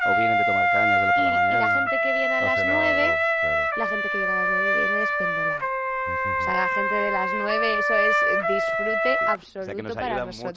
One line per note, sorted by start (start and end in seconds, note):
0.00 1.86 F5
1.86 3.71 E5
3.71 5.59 D5
5.60 7.47 C5
7.47 8.41 D5
8.42 9.35 E5